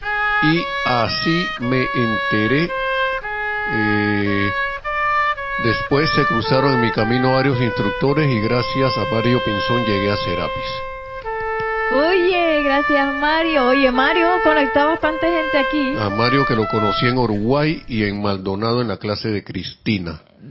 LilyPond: \new Staff \with { instrumentName = "oboe" } { \time 4/4 \tempo 4 = 112 gis'4 cis''4 dis''4 cis''4~ | cis''4 c''4 gis'2 | cis''4 d''4 cis''4 d''4 | a'4 g'4 b'4 c''4~ |
c''1~ | c''4 a'2 d''4~ | d''4 cis''4 a'2 | c''2 d''4 e''4 | }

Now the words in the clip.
y así me enteré. Eh, después se cruzaron en mi camino varios instructores y gracias a Mario Pinzón llegué a Serapis. Oye, gracias Mario. Oye, Mario, conectado bastante gente aquí. A Mario que lo conocí en Uruguay y en Maldonado en la clase de Cristina.